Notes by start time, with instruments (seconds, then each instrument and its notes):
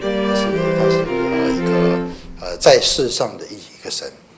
0.00 cello G3, viola A#3, violin G4 D5
0.52 cello E3, viola G3, violin C5
1.04 cello C3, viola C4, violin F4 A#4
1.32 violin E4
1.56 cello F3, violin F4 A4